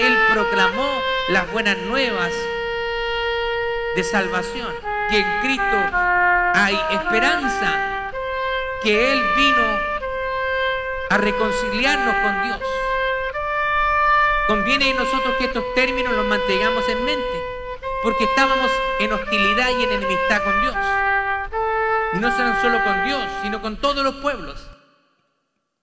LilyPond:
\new Staff \with { instrumentName = "oboe" } { \time 4/4 \tempo 4 = 81 a'8 ais'8 c''4 ais'2~ | ais'2~ ais'8 gis'4 g'8 | f'4 dis'8 f'8 g'4 c''4 | d''4. c''4. b'4 |
g'4 c''4 d''2 | c''4 b'2. | c''2 d''8 b'8 c''8 d''8 | g'4 a'4 g'2 | }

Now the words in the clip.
él proclamó las buenas nuevas de salvación, que en Cristo hay esperanza, que Él vino a reconciliarnos con Dios. Conviene a nosotros que estos términos los mantengamos en mente, porque estábamos en hostilidad y en enemistad con Dios. Y no solo con Dios, sino con todos los pueblos.